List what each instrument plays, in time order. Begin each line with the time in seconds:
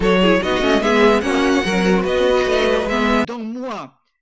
0.00 cello F#3, viola F#4, violin A4 C#5
0.20 viola E4, violin G#4
0.42 cello B3, viola D#4, violin F#4 D#5
0.61 cello A3, viola C#4
0.81 cello G#3, viola B3, violin G#4 E5
1.21 cello A#3, viola C#4, violin F#4 F#5
1.64 cello F#3, viola F#4, violin A#4
2.02 cello B3, violin B4 D#5
2.45 cello A3
2.85 cello G#3, viola B3, violin E5